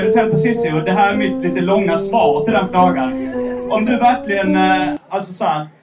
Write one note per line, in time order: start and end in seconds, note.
0.00 0.55 A3
0.55 1.11 A#3
1.13 1.67 C4
1.67 2.20 G3
2.20 2.48 A3
2.50 2.78 B3
2.78 3.32 C4
3.32 3.85 B3
3.85 4.41 C#4
4.44 4.97 D4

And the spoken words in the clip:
Är du tänd på Sissi? Och det här är mitt lite långa svar till den frågan. Om du verkligen, eh, alltså så här,